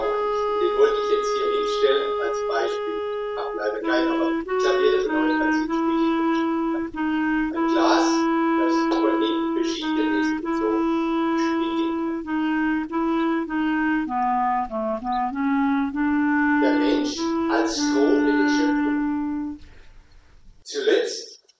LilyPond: \new Staff \with { instrumentName = "clarinet" } { \time 4/4 \tempo 4 = 98 gis'1~ | gis'2~ gis'16 e'4 fis'8.~ | fis'16 dis'4 e'2 dis'8.~ | dis'16 e'2.~ e'8. |
dis'4 e'2. | dis'4 e'4 dis'4 b4 | a8 b8 cis'4 d'2 | e'4 d'2. | }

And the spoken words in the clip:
auch nicht. Und den wollte ich jetzt hier hinstellen als Beispiel. Ich habe leider keinen, aber ich glaube, jeder von euch kann sich einen Spiegel vorstellen. Ja. Ein Glas, das von hinten beschichtet ist und so spiegeln kann. Der Mensch als Krone der Schöpfung. Zuletzt